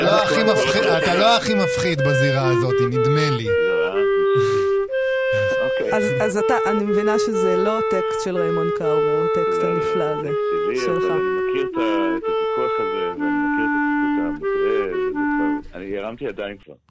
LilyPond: \new Staff \with { instrumentName = "clarinet" } { \time 4/4 \tempo 4 = 123 c''2. b'4 | c''4 f'8 g'8 a'4 ais'4 | g'2 c''2 | b'4 a'4 gis'4 a'4~ |
a'4 gis'4 a'2~ | a'4 gis'4 fis'2 | e'4 a'2 d'4~ | d'4. g'4 fis'8 d'4 | }